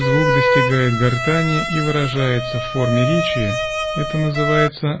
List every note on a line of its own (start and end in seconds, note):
0.00 0.70 B4
0.70 2.15 E5
2.16 4.32 D#5
4.34 4.68 E5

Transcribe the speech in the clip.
звук достигает гортани и выражается в форме речи, это называется